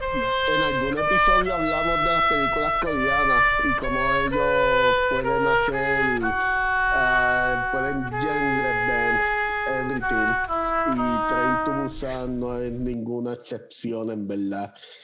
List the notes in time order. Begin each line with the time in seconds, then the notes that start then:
0.00 C5
0.96 D5
1.45 E5
2.85 D5
3.82 C#5
4.30 B4
5.23 A#4
5.72 G#4
6.21 F#4
8.11 G#4
10.00 F#4
10.47 E4
10.97 D#4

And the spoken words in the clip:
En algún episodio hablamos de las películas coreanas y cómo ellos pueden hacer, ah, pueden genre band everything. Y Train to Busan no es ninguna excepción, en verdad.